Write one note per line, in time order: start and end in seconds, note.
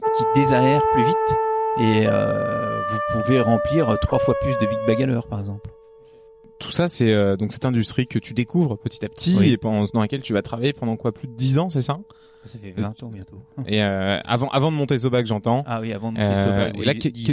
0.02 2.04 A4
2.04 4.08 D5
4.09 5.08 C#5
5.08 17.28 A4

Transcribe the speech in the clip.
qui désaère plus vite et euh, vous pouvez remplir trois fois plus de Big Bag à l'heure, par exemple. Tout ça, c'est euh, donc cette industrie que tu découvres petit à petit Oui. et pendant, dans laquelle tu vas travailler pendant quoi Plus de 10 ans, c'est ça? Ça fait 20 ans bientôt. Et euh, avant, avant de monter Sobac, j'entends. Ah oui, avant de monter Euh, Sobac, et oui, là, 10 que-